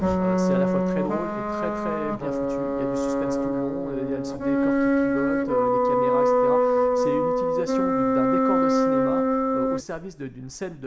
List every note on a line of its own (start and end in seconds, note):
0.00 1.08 F#3
1.08 2.17 G#3
2.19 4.37 C#3
4.37 5.46 C#4
5.46 7.65 B3
7.65 9.80 C4